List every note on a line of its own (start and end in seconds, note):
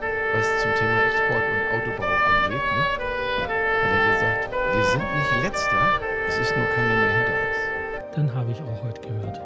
0.01 2.00 A4
2.00 2.49 D5
2.49 2.98 C#5
2.98 3.47 B4
3.47 4.47 A4
4.51 4.98 B4
4.98 5.48 C#5
5.52 6.00 D5
6.00 8.00 A4